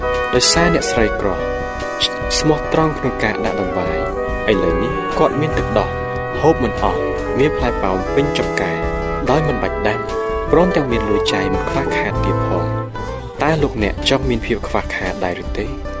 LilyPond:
<<
  \new Staff \with { instrumentName = "trumpet" } { \time 4/4 \tempo 4 = 149 dis''4 e''4 fis''4 dis''4~ | dis''1~ | dis''16 fis''4 e''4 dis''4 cis''8.~ | cis''4~ cis''16 dis''2~ dis''8.~ |
dis''1 | e''2. dis''4 | e''4 cis''4 d''4 cis''4 | b'2 a'2 | }
  \new Staff \with { instrumentName = "horn" } { \time 4/4 b'2 cis''4 b'4~ | b'1~ | b'16 cis''2 b'4.~ b'16~ | b'16 ais'4 b'2~ b'8.~ |
b'1~ | b'1~ | b'4 a'4 b'4 a'4~ | a'4 gis'4 e'2 | }
  \new Staff \with { instrumentName = "trombone" } { \time 4/4 fis'4 gis'4 fis'2~ | fis'1~ | fis'2.~ fis'16 gis'8.~ | gis'16 fis'2.~ fis'8.~ |
fis'2 gis'4 a'8 fis'8 | gis'2. fis'4 | e'1 | fis'4 e'8 d'8 c'2 | }
  \new Staff \with { instrumentName = "tuba" } { \time 4/4 b4 gis4 ais4 b4~ | b1~ | b16 ais2 b4 e8.~ | e16 fis4 b,2~ b,8.~ |
b,4 a4 gis4 b4 | e2. b4 | gis4 a4 gis4 a4 | d4 e4 a,2 | }
>>